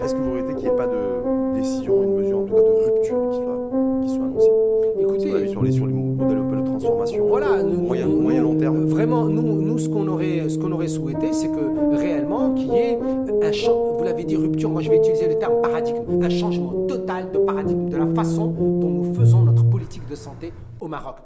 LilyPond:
\new Staff \with { instrumentName = "tuba" } { \time 4/4 \tempo 4 = 97 c'4 b4 c'4 g4 | a4 b4 c'4 a4 | g4 c4 c'4 ais8 gis8 | g8 f8 dis2.~ |
dis2 dis'4 d'4 | c'8 ais8 c'8 gis8 ais4 dis4 | a4 ais4 f4 fis4 | g8 f8 e4 f4 ais,4 | }